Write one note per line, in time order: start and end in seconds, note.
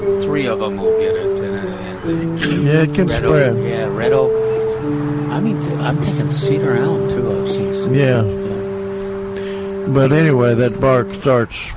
0.00 0.80 G3
0.80 1.20 A3
1.20 1.60 G3
1.60 2.00 F#3
2.04 2.39 E3
2.39 3.19 D3
3.20 4.00 G3
4.01 4.80 A3
4.80 6.40 D3
6.41 11.21 G3